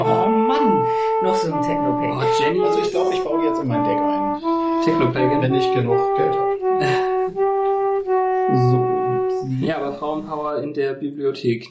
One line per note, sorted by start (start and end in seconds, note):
0.00 1.46 A4
1.46 2.18 D4
2.18 2.53 A4
2.53 2.88 G#4
2.88 3.25 F#4
3.26 3.63 E4
3.67 4.39 D4
4.39 5.12 E4
5.13 5.46 D4
5.46 5.82 F#4
5.84 6.57 G4
6.57 7.30 F#4
7.31 8.02 G4
8.02 9.49 F#4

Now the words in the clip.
Oh Mann! Noch so ein Techno-Pay. Oh, Jenny. Also ich glaube, ich baue die jetzt in mein Deck ein, Technopagan. wenn ich genug Geld habe. So, ich hab sie. Ja, aber Frauenpower in der Bibliothek.